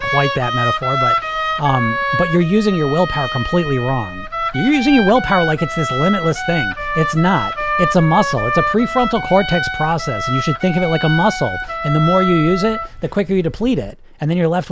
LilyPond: \new Staff \with { instrumentName = "oboe" } { \time 4/4 \tempo 4 = 149 cis''4 dis''4 e''4 dis''4 | cis''2 dis''2~ | dis''2~ dis''8. e''8 fis''8 g''16~ | g''8. fis''4 e''2 fis''16~ |
fis''8. d''4 e''4 d''4 cis''16~ | cis''8. d''4 e''4 fis''4~ fis''16~ | fis''8. e''4. fis''4.~ fis''16~ | fis''4 e''2. | }